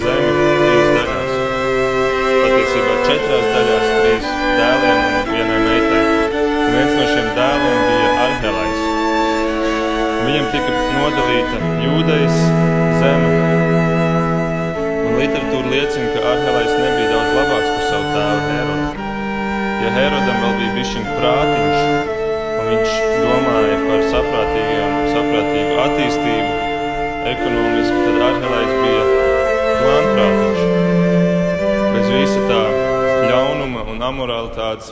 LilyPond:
<<
  \new Staff \with { instrumentName = "violin" } { \time 4/4 \tempo 4 = 57 d''4 e''2 fis''4 | g''4 e''4 fis''4 gis''4 | a''4 fis''2 e''4~ | e''2. fis''4~ |
fis''2 g''2 | f''4 e''2 f''4~ | f''2. e''4~ | e''4 d''2 e''4 | }
  \new Staff \with { instrumentName = "violin" } { \time 4/4 b'4 c''2. | b'4 a'2 b'4 | cis''2 b'4 gis'4~ | gis'2 a'2~ |
a'2 ais'2 | a'1~ | a'2~ a'8 b'8 c''4~ | c''2 b'4 c''4 | }
  \new Staff \with { instrumentName = "viola" } { \time 4/4 f'4 g'2 a'4 | d'4 e'4 d'2 | e'2 dis'4 b4~ | b2 cis'4 d'4~ |
d'1~ | d'2 cis'4 d'4~ | d'2 f'4 g'4 | a'2 g'2 | }
  \new Staff \with { instrumentName = "cello" } { \time 4/4 d4 c4 c'8 b8 a4 | b4 cis'4 d'4 b4 | a2 b4 e4~ | e2 a4 d'4~ |
d'4 d4 g2 | d4 a2 d4~ | d2 d'4 c'8 ais8 | a8 g8 f4 g4 c4 | }
>>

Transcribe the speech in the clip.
zemi trīs daļās. Patiesībā četrās daļās, trīs dēliem un vienai meitai. Un viens no šiem dēliem bija Arhelais. Viņam tika nodalīta jūdejas zeme. Un literatūra liecina, ka Arhelais nebija daudz labāks par savu tēvu Herodu. Ja Herodam vēl bija bijis prātiņš, un viņš domāja par saprātīgu attīstību, ekonomiski, tad Arhelais bija plānprātiņš. Bez visa tā ļaunuma un amoralitātes